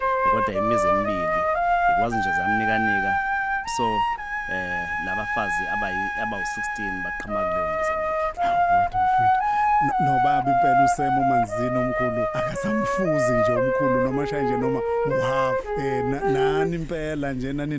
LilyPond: \new Staff \with { instrumentName = "flute" } { \time 4/4 \tempo 4 = 115 c''4 d''4 dis''4 f''4 | g''2. ais''4 | gis''1~ | gis''2 dis''2 |
f''4 fis''4 gis''4 fis''4 | f''4 fis''8 f''8 dis''2 | cis''4 dis''4 c''4 gis'4 | ais'4 c''4 gis'4 g'4 | }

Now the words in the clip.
Eh, kodwa imizi emibili ikwazi nje zamnika nika so eh labafazi abayi abawu 16 baqhama kuleyo mizi emibili. Hawu bodwa mfethu No- nobaba impela usemo manzini omkhulu akasamfuzi nje omkhulu noma shaya nje noma uhalf eh na- nani impela nje nani